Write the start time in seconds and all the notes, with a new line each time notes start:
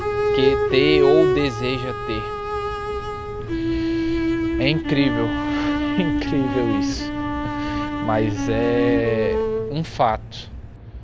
0.00 G#4
0.69 F#4
1.38 G#4
3.48 E4
4.84 D4
6.23 C#4
6.98 D4
8.35 C#4
9.02 A3